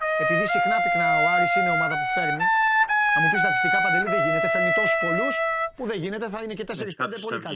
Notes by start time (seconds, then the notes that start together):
0.00 D#5
0.48 F5
1.90 F#5
2.39 A5
2.88 G#5
3.34 F#5
4.06 E5